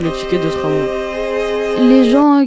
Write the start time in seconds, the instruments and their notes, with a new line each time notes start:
0.00 cello C4, viola G4, violin C5 D#5
1.12 viola G#4